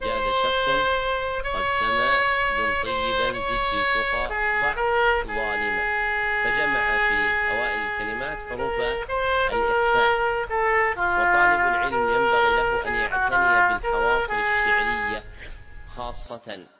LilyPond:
\new Staff \with { instrumentName = "oboe" } { \time 4/4 \tempo 4 = 126 c''2. cis''4~ | cis''2 c''4 cis''4~ | cis''4 gis'4 ais'4 gis'4~ | gis'1~ |
gis'2 ais'4 c''4 | ais'2 a'4 f'4~ | f'4 ais'2 gis'8 fis'8 | f'4 ais'4 gis'2 | }